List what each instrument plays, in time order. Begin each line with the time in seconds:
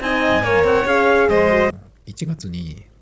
0.00 cello C4, horn D#4, violin D#5, trumpet G#5
0.42 cello A#3, horn A#4, violin C#5
0.63 cello C4, trumpet F#5
0.85 cello C#4, horn G#4, trumpet F5
1.28 cello G#3, violin C5, trumpet D#5
1.50 horn F#4